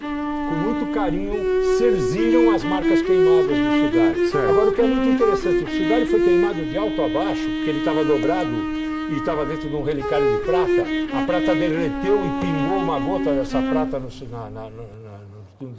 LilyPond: \new Staff \with { instrumentName = "viola" } { \time 4/4 \tempo 4 = 138 d'2. fis'4~ | fis'4 e'4 d'8 e'8 fis'4 | d'4 e'8 f'8 g'4 c'4 | g'8 f'8 dis'4 f'4 dis'4~ |
dis'1~ | dis'2. gis'4 | fis'8 f'8 dis'8 cis'8 dis'4 cis'4~ | cis'2. c'4 | }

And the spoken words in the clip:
com muito carinho, serziram as marcas queimadas do sudário. Certo. Agora, o que é muito interessante, o sudário foi queimado de alto a baixo, porque ele estava dobrado e estava dentro de um relicário de prata. A prata derreteu e pingou uma gota dessa prata no, na- na- na- no- no-